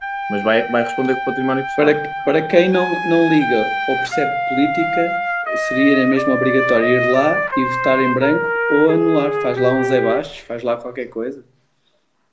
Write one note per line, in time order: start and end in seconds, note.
0.00 2.72 G5
2.72 3.40 G#5
3.40 4.08 G5
4.10 5.45 F5
5.45 6.14 D#5
6.16 6.80 D5
6.80 7.14 D#5
7.14 7.48 D5
7.51 8.19 C5
8.20 8.88 A#4
8.88 9.56 G#4
9.56 10.24 G4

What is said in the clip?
Mas vai, vai responder com o património pessoal. Para, para quem não, não liga ou percebe política, seria na mesma obrigatório ir lá e votar em branco ou anular. Faz lá um Zé Bastos, faz lá qualquer coisa.